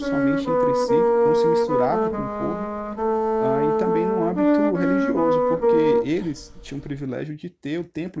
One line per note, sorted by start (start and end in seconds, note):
0.00 0.42 C#4
0.44 0.87 B3
0.87 1.67 A#3
1.67 1.88 B3
1.89 2.10 A3
2.11 2.95 G#3
2.95 4.33 A3
4.34 4.73 D4
4.73 5.14 C#4
5.14 5.56 B3
5.60 6.02 A#3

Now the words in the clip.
somente entre si, não se misturavam com o povo, uh, e também no âmbito religioso, porque eles tinham o privilégio de ter o Templo